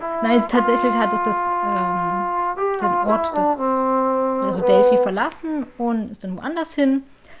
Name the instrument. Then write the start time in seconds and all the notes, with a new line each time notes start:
trombone
0.00 E4
0.55 F4
2.56 G4
2.81 F4
3.08 E4
3.32 D4
3.57 C4
4.58 B3